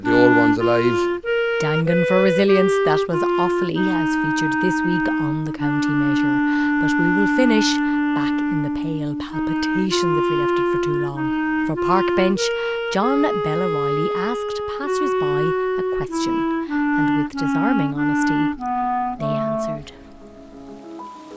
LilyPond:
\new Staff \with { instrumentName = "clarinet" } { \time 4/4 \tempo 4 = 97 d'4 f'4 ais'4 b'4 | g'4 f'4 dis'2~ | dis'4 d'2.~ | d'2. dis'4 |
f'2 dis'4 f'4 | ais'4 gis'2. | fis'2 e'4 d'4 | cis'4 d'4 b4 a4 | }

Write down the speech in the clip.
the old ones alive. Daingean for Resilience, that was Offaly as featured this week on the county measure. But we will finish back in the pale palpitations if we left it for too long. For Park Bench, John Bella Riley asked passers by a question, and with disarming honesty, they answered.